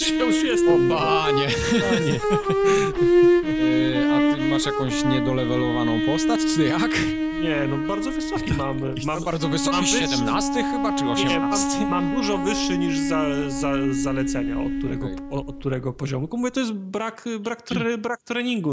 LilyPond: \new Staff \with { instrumentName = "viola" } { \time 4/4 \tempo 4 = 123 dis'4 f'4 g'8 gis'8 ais'4~ | ais'8 gis'8 g'4 f'4 dis'4 | d'4 dis'8 gis'8 d'4 dis'4~ | dis'1~ |
dis'2.~ dis'16 cis'8.~ | cis'1~ | cis'1~ | cis'1 | }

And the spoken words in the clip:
Ja już jestem. O panie. panie. yy, a ty masz jakąś niedolewelowaną postać, czy jak? Nie, no bardzo wysoki mam. mam bardzo wysoki, mam 17 chyba, czy 18? Nie, mam, mam, dużo wyższy niż za, za zalecenia, od którego, okay. od, od którego poziomu. Tylko mówię, to jest brak, brak, tre, brak treningu.